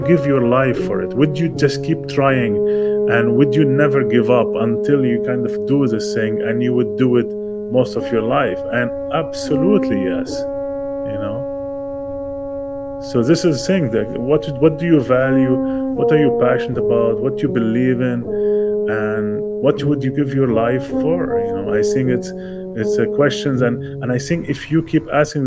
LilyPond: \new Staff \with { instrumentName = "tuba" } { \time 4/4 \tempo 4 = 79 cis'4 fis4 cis4 gis4~ | gis1~ | gis2~ gis8 cis'4.~ | cis'8 c'4 cis'2~ cis'8~ |
cis'1 | c'4 ais4 gis4 fis4 | gis2 cis4 cis'8 c'8 | ais8 gis8 fis4 gis4 cis4 | }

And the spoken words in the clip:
give your life for it? Would you just keep trying? And would you never give up until you kind of do this thing and you would do it most of your life? And absolutely yes you know? So this is thing that what what do you value? What are you passionate about? What you believe in? And what would you give your life for? You know i think it's it's a questions and and i think if you keep asking